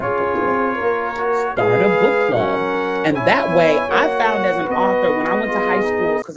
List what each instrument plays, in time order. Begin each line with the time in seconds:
0.00 tuba C#4, trombone F4, horn G#4, trumpet C#5
0.40 tuba C4
0.75 tuba A#3, horn A#4
1.18 trombone F#4
1.56 tuba G#3, trombone G#4, horn B4, trumpet F5
2.33 tuba F#3, trombone C#4, horn A#4, trumpet F#5
3.11 tuba C#4, trombone E4, horn C#5, trumpet G#5
3.49 tuba B3
3.89 tuba A#3, trombone F#4, trumpet F#5
4.63 tuba B3, horn B4
4.70 trumpet D#5
5.46 trombone F4, horn G#4
5.83 trombone D#4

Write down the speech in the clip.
a book club. Start a book club. And that way i found as an author when i went to high schools because